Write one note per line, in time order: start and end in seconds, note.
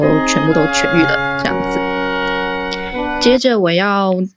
0.00 0.50 C4
0.00 0.52 D#4
0.00 1.45 G#4
0.00 0.50 D#5
0.50 0.97 C#4
0.50 2.93 C#4
0.50 1.44 F5
0.97 1.46 C#3
1.44 2.92 F#3
1.44 2.92 A#4
1.44 3.38 F#5
2.92 3.38 B3
2.92 3.38 D4
2.92 3.38 B4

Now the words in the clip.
全部都痊愈了，这样子。接着我要